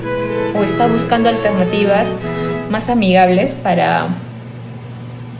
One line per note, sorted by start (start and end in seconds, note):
0.00 0.55 G#3
0.00 1.64 E4
0.00 0.28 B4
0.00 0.54 B4
0.28 0.55 A4
0.54 1.13 E3
0.54 1.11 G#4
0.54 1.09 E5
1.12 1.40 A3
1.12 2.19 A4
1.12 1.66 C#5
1.41 1.63 G#3
1.63 2.18 F#3
1.63 2.21 F#4
1.63 2.19 D#5
2.19 2.75 E3
2.19 2.75 B3
2.19 2.74 G#4
2.19 2.74 E5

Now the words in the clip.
o está buscando alternativas más amigables para,